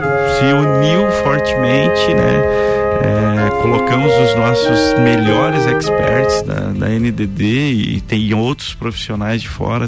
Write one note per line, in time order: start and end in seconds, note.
0.00 0.64 C#3
0.00 3.37 G#4
0.00 0.63 C#5
0.00 0.62 F5
0.62 3.38 G#3
0.62 3.37 C5
0.62 3.36 D#5
3.36 3.68 C#4
3.36 4.01 F4
3.36 3.98 G#4
3.36 4.58 F5
3.69 3.99 C4
4.00 4.61 A#3
4.00 5.23 A#4
4.00 5.22 C#5
4.61 5.22 D#4
4.61 5.83 G5
5.23 5.84 D#3
5.23 5.52 G#4
5.23 5.53 C5
5.52 5.83 G4
5.52 5.83 A#4
5.83 6.45 G#3
5.83 6.44 G#4
5.83 6.46 C5
5.83 6.44 D#5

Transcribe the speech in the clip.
Se uniu fortemente, né? É, colocamos os nossos melhores experts da, da NDD e tem outros profissionais de fora